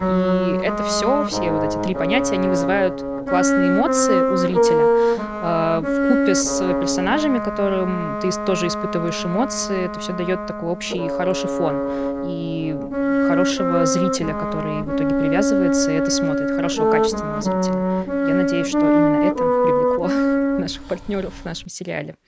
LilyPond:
\new Staff \with { instrumentName = "bassoon" } { \time 4/4 \tempo 4 = 93 fis4 gis4 gis,4 cis4~ | cis4 cis'4 c'4 ais4 | gis4 cis'4 cis4 gis4~ | gis1~ |
gis4 cis2. | cis'4 c'4 gis4 cis'4~ | cis'2 a8 gis8 fis4 | cis'4 d'4 b4 cis'4 | }